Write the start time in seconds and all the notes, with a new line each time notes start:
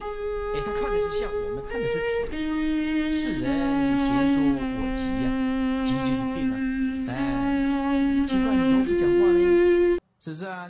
0.01 G#4
1.70 A#4
2.31 D#4
3.43 C#4
4.57 C4
7.15 C#4
8.28 C4
8.86 F4